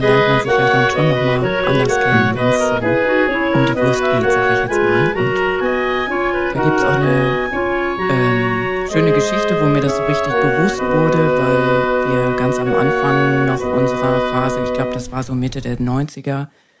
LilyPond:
<<
  \new Staff \with { instrumentName = "clarinet" } { \time 4/4 \tempo 4 = 128 dis''4 fis''4 dis''4 cis''4 | fis''4 dis''4 b'4 cis''4 | dis''8 e''8 fis''4 gis''4 ais''4 | gis''2 fis''4 gis''4~ |
gis''4 ais''2 dis''4~ | dis''4 e''4 fis''4 dis''4~ | dis''2. fis''4~ | fis''4 dis''2. | }
  \new Staff \with { instrumentName = "oboe" } { \time 4/4 b'4 cis''4. b'8 ais'8 b'8 | cis''4 b'8 ais'8 gis'4. ais'8 | b'4 cis''4 b'4 ais'4 | dis''4 cis''8 b'8 ais'4 dis''4 |
cis''2. c''4~ | c''4 cis''2 b'4~ | b'2. cis''4~ | cis''4 b'2. | }
  \new Staff \with { instrumentName = "clarinet" } { \time 4/4 gis'4 fis'2.~ | fis'2 gis'8 fis'8 e'4 | fis'2 f'4 fis'4~ | fis'4 f'4 fis'2 |
f'4 fis'2 gis'4~ | gis'2 fis'2~ | fis'1~ | fis'1 | }
  \new Staff \with { instrumentName = "tuba" } { \time 4/4 gis4 ais4 b4 fis8 gis8 | ais8 fis8 b4 e'8 dis'8 cis'4 | b4 ais4 gis4 fis4 | b4 cis'4 dis'8 cis'8 b4 |
cis'4 fis2 gis4~ | gis4 cis'4 ais4 b4~ | b2. ais4~ | ais4 b2. | }
>>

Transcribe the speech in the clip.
lernt man sich ja dann schon noch mal anders kennen, mhm. wenn es so um die Wurst geht, sage ich jetzt mal. Und da gibt's auch eine ähm, schöne Geschichte, wo mir das so richtig bewusst wurde, weil wir ganz am Anfang noch unserer Phase, ich glaube, das war so Mitte der 90er,